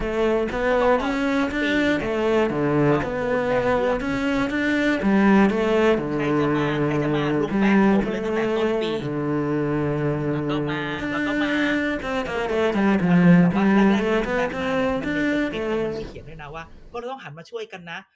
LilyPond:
\new Staff \with { instrumentName = "cello" } { \time 4/4 \tempo 4 = 120 a4 b4 cis'4 d'4 | a4 d4 b2 | cis'4 d'4 g4 a4 | d2. g4 |
a2 d2~ | d2 d'2 | c'8 ais8 a8 g8 f4 g4 | a8 b8 c'4 d'4 a4 | }